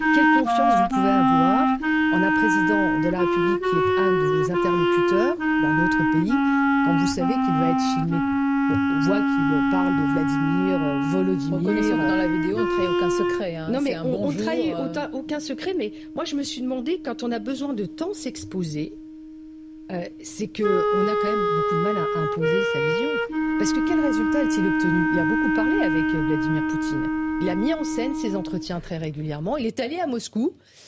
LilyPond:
\new Staff \with { instrumentName = "clarinet" } { \time 4/4 \tempo 4 = 67 dis'8 ais8 c'4 dis'4. f'8 | fis'4 f'4 dis'4 cis'4 | c'4 cis'2.~ | cis'4 dis'4 f'4 dis'4~ |
dis'1~ | dis'2. gis'4~ | gis'4 ais'4 dis'2~ | dis'1 | }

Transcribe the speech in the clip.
Quelle confiance vous pouvez avoir en un président de la République qui est un de vos interlocuteurs d'un autre pays quand vous savez qu'il va être filmé? Bon, on voit qu'il parle de Vladimir, euh, Volodymyr. Reconnaissons que dans la vidéo, on ne trahit aucun secret. Hein. Non, mais on, ne trahit aucun secret. Mais moi, je me suis demandé, quand on a besoin de temps s'exposer, euh, c'est qu'on a quand même beaucoup de mal à, imposer sa vision. Parce que quel résultat a-t-il obtenu? Il a beaucoup parlé avec euh, Vladimir Poutine. Il a mis en scène ses entretiens très régulièrement. Il est allé à Moscou.